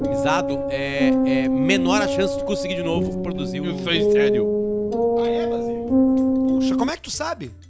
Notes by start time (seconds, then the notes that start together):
0.00 C#4
0.97 C4
1.95 C#4
2.94 F#3
3.94 G#3
4.90 A#3
5.89 C4